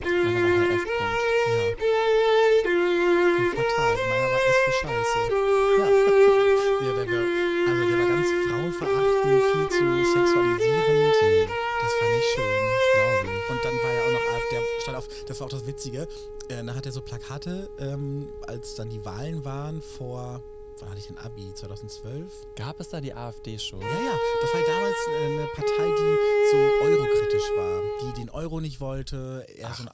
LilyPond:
\new Staff \with { instrumentName = "violin" } { \time 4/4 \tempo 4 = 68 f'4 ais'4 a'4 f'4 | ais'8 c''4 ais'8 g'2 | f'2 g'4 f'4 | a'4 ais'4 c''4 ais'4~ |
ais'4 gis'2.~ | gis'1~ | gis'2. ais'4~ | ais'4 gis'2. | }